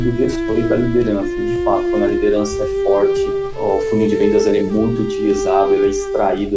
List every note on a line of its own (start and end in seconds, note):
0.00 1.17 E4
1.20 2.35 F4
2.35 3.52 G4
3.53 4.69 A4
4.69 6.45 G4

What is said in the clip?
do gestor e da liderança. E de fato, quando a liderança é forte, o funil de vendas ele é muito utilizado, ele é extraído